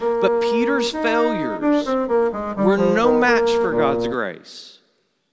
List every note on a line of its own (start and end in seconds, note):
0.00 0.90 A#3
0.92 1.60 D#4
1.60 1.83 D4
1.85 2.07 C4
2.07 2.31 A#3
2.32 2.55 G#3
2.56 2.76 G3
2.76 2.99 F3
3.01 3.25 D#3
3.25 3.69 A#3
3.69 4.14 A#2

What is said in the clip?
But Peter's failures were no match for God's grace.